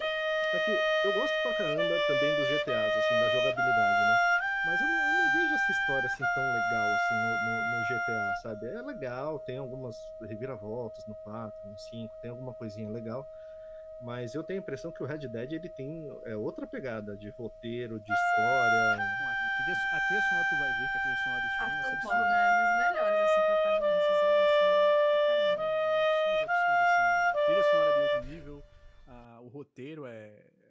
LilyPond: \new Staff \with { instrumentName = "clarinet" } { \time 4/4 \tempo 4 = 68 dis''2 d''4 dis''4 | f''4 g''2 f''4~ | f''4. dis''2~ dis''8~ | dis''1~ |
dis''1~ | dis''8 f''4 g''2~ g''8~ | g''4 f''4 dis''4 d''4~ | d''4 dis''4 f''4 d''4 | }